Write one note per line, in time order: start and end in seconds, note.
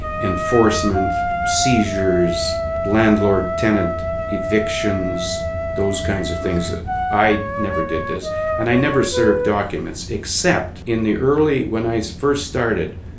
0.00 0.91 D#5
0.93 1.83 F5
1.84 6.84 E5
6.84 7.28 F#5
7.28 8.19 C#5
8.21 8.67 D#5
8.68 9.11 C#5
9.11 9.56 B4